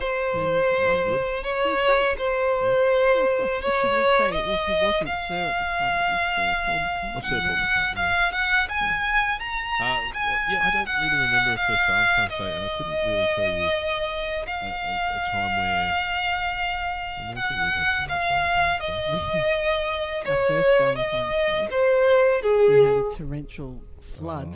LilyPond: \new Staff \with { instrumentName = "violin" } { \time 4/4 \tempo 4 = 83 c''2 cis''4 c''4~ | c''4 cis''4 dis''4 f''4~ | f''2 fis''4 f''8 fis''8 | gis''4 ais''4 gis''4 fis''4 |
f''4 dis''2. | f''1 | fis''4 f''4 dis''2 | cis''4 dis''4 c''4 gis'4 | }